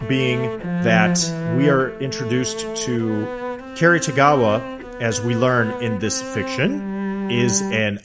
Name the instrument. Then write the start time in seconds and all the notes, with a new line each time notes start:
cello
0.00 A3
0.63 F3
1.19 E3
1.81 A3
2.99 B3
3.59 C4
4.81 B3
6.01 C4
6.62 G3